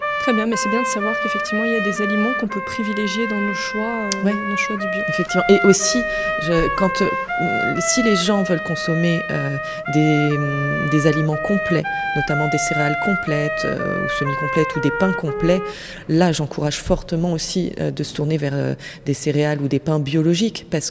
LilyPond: \new Staff \with { instrumentName = "trumpet" } { \time 4/4 \tempo 4 = 122 d''4 c''4 d''4 dis''4 | d''4 c''2.~ | c''8. cis''4 dis''4 f''4 dis''16~ | dis''4~ dis''16 cis''8 c''4 f''4 e''16~ |
e''8. dis''2.~ dis''16 | f''4 d''2 dis''4 | g''4 f''2 dis''4 | d''4 c''4 ais'4 gis'4 | }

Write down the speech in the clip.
Très bien, mais c'est bien de savoir qu'effectivement, il y a des aliments qu'on peut privilégier dans nos choix, euh, ouais. nos choix du bio. Effectivement. Et aussi, je, quand, euh, si les gens veulent consommer euh, des, des, aliments complets, notamment des céréales complètes ou semi-complètes ou des pains complets, là, j'encourage fortement aussi de se tourner vers des céréales ou des pains biologiques parce